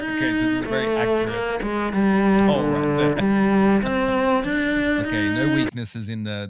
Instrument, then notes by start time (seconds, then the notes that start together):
cello
0.00 D#4
0.65 A3
1.28 A#3
1.62 G#3
1.93 G3
2.53 D3
3.18 G3
3.82 C4
4.44 D4
5.04 D#4